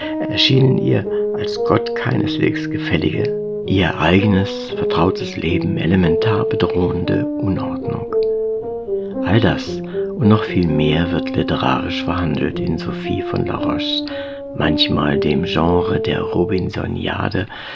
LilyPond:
\new Staff \with { instrumentName = "tuba" } { \time 4/4 \tempo 4 = 115 dis'4 g4 gis4 ais4 | dis2 gis4 fis4 | b4 gis4 fis8 e4 a8~ | a4. d'4 c'8 ais8 a8~ |
a8 ais8 g8 c'4 f8 g8 a8 | f8 c'2.~ c'8 | f4 f'4 d'4 cis'4 | d'4 g4 a2 | }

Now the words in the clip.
erschienen ihr als Gott keineswegs gefällige, ihr eigenes, vertrautes Leben elementar bedrohende Unordnung. All das und noch viel mehr wird literarisch verhandelt in Sophie von La Roches, manchmal dem Genre der Robinsoniade